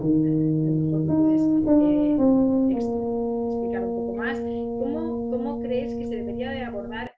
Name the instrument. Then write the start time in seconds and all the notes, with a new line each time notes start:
tuba
0.00 D#3
1.08 D#4
1.66 D4
2.18 C4
2.72 A#3